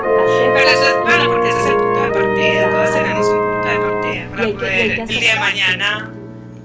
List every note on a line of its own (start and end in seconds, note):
0.00 1.04 A3
0.00 2.10 F4
0.00 1.03 C5
0.00 1.05 D#5
1.04 1.56 A#3
1.04 3.15 A#4
1.04 2.08 C#5
1.61 2.11 G#3
2.08 3.14 G3
2.08 4.17 D#4
2.08 3.11 D#5
3.14 4.17 G#3
3.14 4.19 G#4
3.14 4.18 C5